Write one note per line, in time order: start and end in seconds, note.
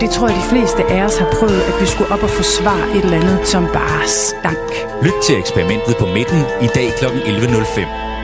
0.00 0.48 F4
0.50 0.98 A#4
0.98 1.46 A4
1.46 1.95 A#4
2.00 4.43 G#4
4.43 4.91 A#4
4.91 5.39 G#4
5.39 7.85 A#4